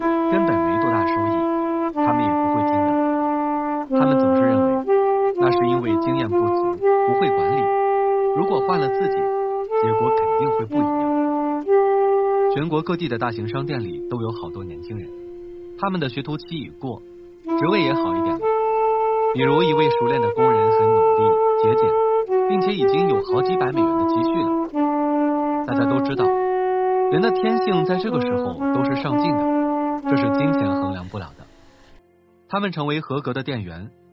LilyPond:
\new Staff \with { instrumentName = "saxophone" } { \time 4/4 \tempo 4 = 62 e'2 d'2 | c'4 g'8 f'8 e'8 f'8 g'4~ | g'2 a'4 d'4 | g'4 f'2.~ |
f'2 e'4 a'4 | ais'4 a'2 fis'8 g'8 | fis'8 e'4 d'4 cis'8 fis'4~ | fis'4 b8 cis'8 d'4 cis'4 | }